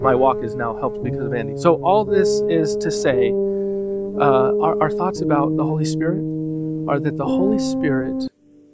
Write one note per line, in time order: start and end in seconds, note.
0.00 1.02 G#3
1.02 2.05 C#3
2.05 3.09 G#3
3.11 4.12 G3
4.12 5.15 G#3
5.15 7.22 D#3
7.25 8.28 C4